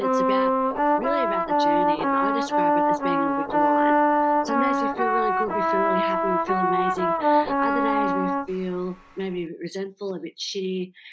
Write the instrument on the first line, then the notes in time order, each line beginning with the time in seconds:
trombone
0.00 C4
0.76 D4
1.03 E4
1.48 D4
2.02 C#4
2.49 D4
2.99 C#4
3.51 D4
4.46 C#4
4.97 F#4
5.49 E4
6.47 F#4
6.97 E4
7.20 D4
7.47 C#4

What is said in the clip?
It's about really about the journey. And I describe it as being a wiggle line. Some days we feel really good, we feel really happy, we feel amazing. Other days we feel maybe a bit resentful, a bit shitty,